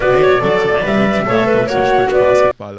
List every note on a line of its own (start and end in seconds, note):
0.00 0.39 B3
0.00 0.40 F#4
0.00 0.20 B4
0.00 0.82 D5
0.21 0.41 C#5
0.40 0.83 F#3
0.40 0.81 A4
0.40 1.25 D5
0.81 1.26 G3
0.81 1.23 B4
0.81 1.69 E5
1.25 1.65 A3
1.25 1.67 A4
1.25 1.46 C#5
1.46 1.67 B4
1.65 2.07 A#3
1.65 2.51 F#4
1.65 2.08 C#5
1.65 2.10 F#5
2.10 2.51 B3
2.10 2.51 B4
2.10 2.51 D5